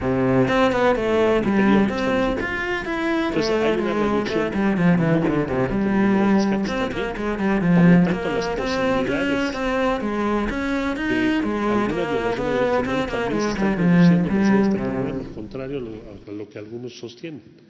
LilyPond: \new Staff \with { instrumentName = "cello" } { \time 4/4 \tempo 4 = 126 c4 c'8 b8 a4 g4 | c'4 f'4 e'4 a4 | gis4 a8 g8 f8 e8 d8 c8 | g2 c'8 ais8 gis8 g8 |
f4 ais4 c'4 cis'4 | c'4 gis4 cis'4 dis'4 | gis4 ais4 b4 c'8 ais8 | gis8 g8 f4 g4 c4 | }